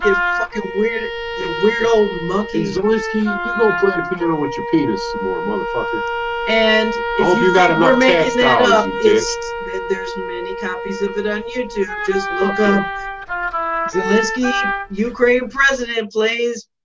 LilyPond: \new Staff \with { instrumentName = "oboe" } { \time 4/4 \tempo 4 = 129 f'4 ais'2.~ | ais'2 a'4 f'4~ | f'4 ais'2.~ | ais'1~ |
ais'1~ | ais'1~ | ais'4. gis'8 g'2~ | g'8 f'8 e'4 a'4 g'4 | }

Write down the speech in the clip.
you fucking weird, you weird old And monkey. Zelensky, you go play the piano with your penis some more, motherfucker. And if hope you, you got think enough we're making that up, it's there's many copies of it on YouTube. Just look up Zelensky, Ukraine president plays